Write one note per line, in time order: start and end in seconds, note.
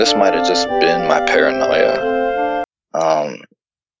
0.00 0.32 D4
0.00 0.67 A4
0.00 1.35 D5
0.00 0.66 F5
0.32 0.65 C4
0.67 1.33 B3
0.67 1.99 G4
0.67 0.98 G5
0.98 1.31 F5
1.33 1.66 C4
1.33 2.64 C5
1.33 1.99 E5
1.66 1.99 B3
1.99 2.64 A3
1.99 2.32 C4
1.99 2.64 F5
2.33 2.64 D4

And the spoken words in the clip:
this might have just been my paranoia, um,